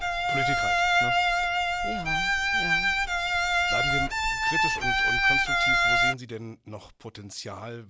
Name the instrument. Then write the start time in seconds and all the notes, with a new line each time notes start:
violin
0.00 F5
2.04 G5
3.06 F5
4.10 A5
4.80 G5
5.45 F5